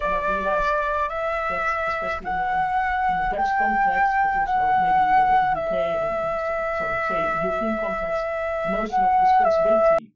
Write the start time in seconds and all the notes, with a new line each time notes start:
0.00 D5
1.09 E5
2.24 F#5
3.35 G5
4.45 F#5
5.55 E5
8.89 F#5
9.44 E5